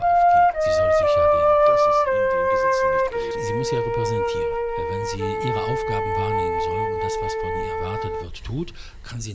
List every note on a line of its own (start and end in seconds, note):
0.00 0.52 F5
0.53 1.03 D#5
1.03 2.05 D5
2.05 3.09 C5
3.11 5.18 A#4
5.18 8.29 A4